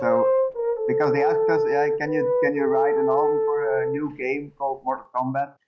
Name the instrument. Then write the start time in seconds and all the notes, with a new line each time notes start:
horn
0.00 C5
0.55 A#4
0.76 A4
2.04 B4
2.54 A4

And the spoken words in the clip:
So because they asked us, yeah, can you can you write an album for a new game called Mortal Kombat?